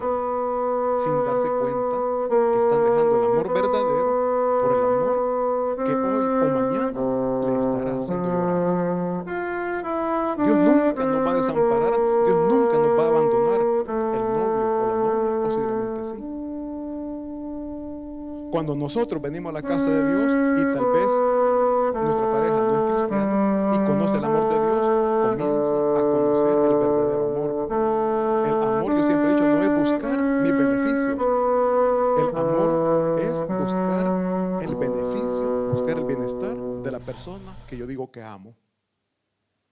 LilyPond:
\new Staff \with { instrumentName = "bassoon" } { \time 4/4 \tempo 4 = 52 b2 ais4 b4~ | b4 c'4 c4 f4 | f'8 e'8 d'8 c'8 ais2 | a2 d'2~ |
d'4 cis'4 b4 a4 | g4 a4 d2 | a4 d'4 cis'4 b4 | e4 fis4 b,2 | }